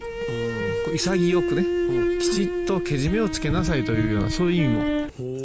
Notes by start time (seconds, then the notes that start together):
0.00 A#4
1.00 F4
3.06 D#4
4.56 D4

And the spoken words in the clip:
うん。潔くね、うん。きちっとけじめをつけなさいというような、そういう意味も